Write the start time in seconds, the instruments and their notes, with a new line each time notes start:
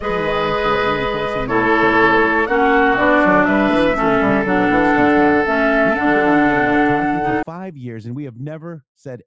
0.00 bassoon G#3, clarinet G#4, oboe B4, flute D#5
1.47 bassoon A3, clarinet E4, oboe A4, flute C#5
2.46 bassoon A#3, clarinet C#4, oboe F#4, flute F#5
2.96 bassoon B3, clarinet D4, flute D5
3.24 bassoon F#3
3.44 bassoon G3, oboe B4, flute E5
3.71 bassoon E3
3.95 bassoon A3, clarinet C#4, oboe A4
4.20 bassoon G3
4.45 bassoon F#3, clarinet D4, flute F#5
4.69 bassoon E3
4.94 bassoon D3
5.45 bassoon A3, clarinet C#4, flute E5
5.95 bassoon D3, clarinet D4, flute F#5
7.21 clarinet D#4